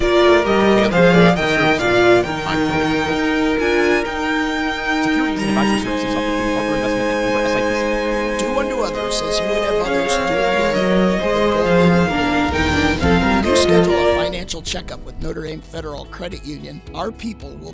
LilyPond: <<
  \new Staff \with { instrumentName = "violin" } { \time 4/4 \tempo 4 = 134 d''4 dis''4 f''4 g''4 | f''4 g''2. | gis''4 g''2. | ais''4 gis''2.~ |
gis''1 | dis''2 f''2 | dis''2 f''2 | g''4 f''4 dis''4 d''4 | }
  \new Staff \with { instrumentName = "violin" } { \time 4/4 ais'2 c''8 d''8 dis''4 | d''4 ais'2.~ | ais'1~ | ais'4 c''2.~ |
c''1~ | c''2 cis''2~ | cis''4 c''2 ais'4~ | ais'4 a'8 ais'8 c''8 a'8 ais'4 | }
  \new Staff \with { instrumentName = "viola" } { \time 4/4 f'4 g'4 gis'4 ais'4 | f'4 dis'2. | f'4 dis'2.~ | dis'1~ |
dis'1 | gis'2. ais'4~ | ais'4 gis'2 d'4 | dis'8 d'8 c'4 f'2 | }
  \new Staff \with { instrumentName = "cello" } { \time 4/4 ais8 a8 g4 f4 dis4 | ais,4 dis2 dis'4 | d'4 dis'2. | g4 gis2.~ |
gis1~ | gis2 cis'8 c'8 ais8 gis8 | fis4 gis4 f4 ais4 | dis4 f8 g8 a8 f8 ais4 | }
>>